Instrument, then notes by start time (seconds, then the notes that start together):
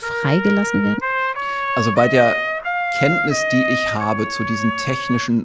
trumpet
0.02 A#4
1.01 C5
1.34 C#5
1.95 D#5
2.64 F5
3.30 D#5
3.98 C#5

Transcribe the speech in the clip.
freigelassen werden? Also bei der Kenntnis, die ich habe zu diesen technischen